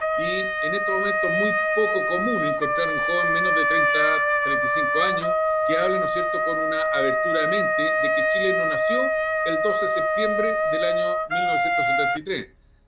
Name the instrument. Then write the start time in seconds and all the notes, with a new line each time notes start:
trumpet
0.00 D#5
2.60 D5
5.21 D#5
11.30 F5